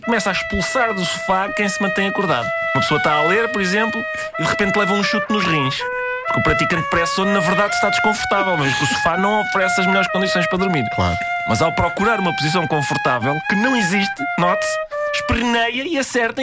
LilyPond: \new Staff \with { instrumentName = "trumpet" } { \time 4/4 \tempo 4 = 125 e''2. dis''4~ | dis''4 e''4 fis''8 e''8 dis''4~ | dis''4 e''4. d''8 cis''4 | b'4 e''4 cis''4 dis''4 |
f''4 fis''4 gis''4 fis''4 | f''4 dis''4 f''2~ | f''4 g''4. gis''4 g''8 | gis''4 g''8 f''8 dis''4 d''4 | }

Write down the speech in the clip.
começa a expulsar do sofá quem se mantém acordado. Uma pessoa está a ler, por exemplo, e de repente leva um chute nos rins. Porque o praticante de pré-sono, na verdade, está desconfortável, mas que o sofá não oferece as melhores condições para dormir. Claro. Mas ao procurar uma posição confortável, que não existe, note-se, esperneia e acerta